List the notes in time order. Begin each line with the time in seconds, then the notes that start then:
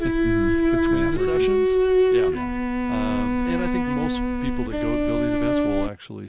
0.00 E4
1.16 F#4
2.33 B3
4.71 D4